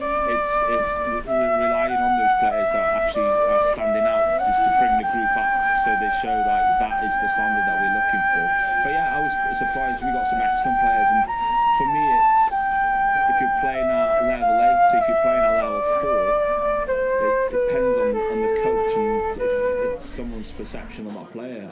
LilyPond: \new Staff \with { instrumentName = "flute" } { \time 4/4 \tempo 4 = 96 d''2 e''4 fis''4 | e''4 d''4 e''4 fis''4 | g''2 fis''4 g''4~ | g''1 |
fis''4 g''4 ais''4 a''4 | g''2 e''4 f''4 | e''4 d''2 c''4 | b'4 a'2 b'4 | }